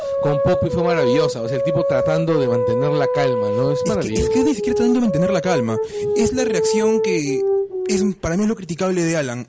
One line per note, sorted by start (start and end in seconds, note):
0.00 0.67 C#5
0.67 1.35 B4
1.36 2.26 C#5
2.26 4.06 B4
4.09 4.54 A4
4.54 4.99 G#4
5.01 5.43 C#5
5.43 5.66 B4
5.66 5.89 A4
5.90 6.33 G#4
6.33 7.23 A4
7.24 7.69 G4
7.70 8.15 F#4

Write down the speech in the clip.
con Poppy fue maravillosa. O sea, el tipo tratando de mantener la calma, ¿no? Es Es que, maravilloso. es que ni siquiera tratando de mantener la calma. Es la reacción que es para mí es lo criticable de Alan.